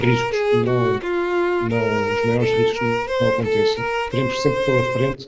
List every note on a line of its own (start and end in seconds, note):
0.00 0.31 A#4
0.31 0.66 G#4
0.66 1.00 F#4
1.02 1.70 F4
1.70 2.39 A#4
2.39 2.74 A4
2.74 3.07 A#4
3.07 3.42 C5
3.44 3.75 A4
3.75 4.10 A#4
4.11 5.14 C5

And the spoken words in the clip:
riscos não, não, os maiores riscos não aconteçam, teremos sempre pela frente